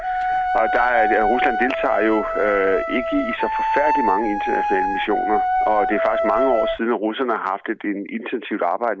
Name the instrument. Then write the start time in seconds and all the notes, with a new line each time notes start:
flute
0.00 F#5
1.67 E5
3.38 A5
4.20 G#5
5.07 F#5
5.90 E5